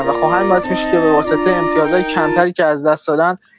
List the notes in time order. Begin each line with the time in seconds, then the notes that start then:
0.00 A#3 F4 D5 A#5
0.62 C4 D#4 D#5 A5
1.22 D4 F4 D5 A#5
1.82 D#4 A#4 G5
2.14 F4 A5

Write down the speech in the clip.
و خب همین باعث میشه که به واسطه امتیازهای کمتری که از دست دادن